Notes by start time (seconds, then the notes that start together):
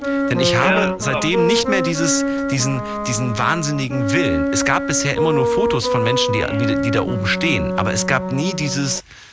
0.00 C#4
0.33 F3
0.64 F#3
1.00 G#3
1.31 A#3
1.63 C4
1.92 C#4
2.58 G#3
3.88 C#4
5.15 A#3
5.81 B3
6.46 C#4
7.05 F#3